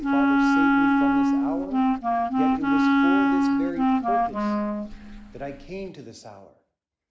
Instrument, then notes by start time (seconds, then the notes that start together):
clarinet
0.00 C#4
1.68 C4
2.01 A#3
2.29 C4
2.59 C#4
3.74 C4
4.01 A#3
4.30 G#3